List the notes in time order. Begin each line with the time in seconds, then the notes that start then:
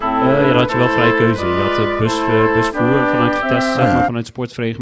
0.00 A2 C4 E4 A4
0.33 D4 B4
0.67 A3 E4 A4 C5
1.34 G#3 F4 B4 D5
2.04 A3 E4 A4 C5
2.72 B3 D4 G4 D5
3.41 C4 E5
3.75 D4 F5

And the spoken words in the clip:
Ja, daar had je wel vrije keuze in. Je had de bus, busvoer vanuit Vitesse, zeg Oh, ja. maar, vanuit sportvereniging.